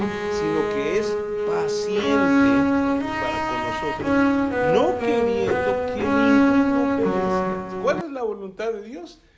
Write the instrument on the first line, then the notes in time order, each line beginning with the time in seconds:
double bass
0.00 G#3
2.01 C#4
3.01 D#4
4.01 C#4
4.51 B3
4.99 A#3
5.50 B3
6.02 C#4
7.02 F#3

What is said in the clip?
sino que es paciente para con nosotros, no queriendo que ninguno perezca. ¿Cuál es la voluntad de Dios?